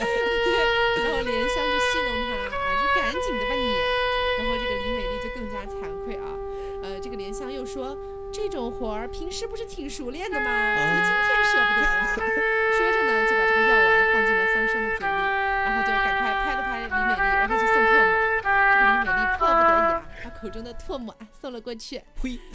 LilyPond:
\new Staff \with { instrumentName = "oboe" } { \time 4/4 \tempo 4 = 96 ais'2 b'2 | cis''4 b'2.~ | b'4 g'2.~ | g'1~ |
g'8 gis'2. a'8~ | a'1 | g'2. fis'8 g'8 | a'4. g'4 fis'8 e'4 | }